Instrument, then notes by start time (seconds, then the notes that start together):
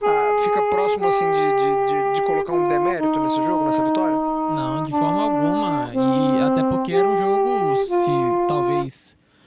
saxophone
0.00 G#4
0.97 G4
2.45 F4
2.95 D#4
4.88 D4
5.91 C4
6.89 G4
7.85 F4